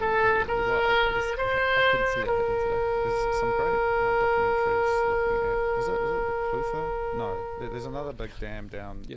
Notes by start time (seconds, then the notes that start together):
0.00 A4
0.48 A#4
1.37 C5
2.26 A#4